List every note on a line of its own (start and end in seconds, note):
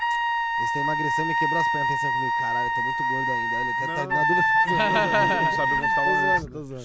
0.00 4.08 A#5
4.09 4.66 A5
4.66 5.82 A#5
5.82 6.40 A5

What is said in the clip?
Esse tempo emagreceu, me quebrou as pernas, pensando comigo, caralho, eu tô muito gordo ainda. Ele até tá Não. na dúvida. Não sabe como estava tô antes. zoando, tô zoando.